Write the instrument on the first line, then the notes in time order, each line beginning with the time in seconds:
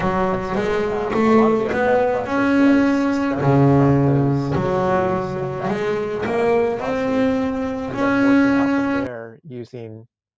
double bass
0.00 F#3
0.55 G#3
1.13 A3
1.71 B3
2.25 C#4
3.40 C#3
4.54 F#3
5.68 G#3
6.25 A#3
6.79 C4
7.93 C#4